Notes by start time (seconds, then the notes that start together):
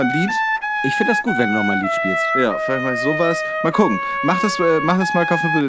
0.00 F#5
0.27 A5
0.61 G#5
1.26 F#5
1.83 E5
2.49 D#5
3.72 C#5
4.99 G#5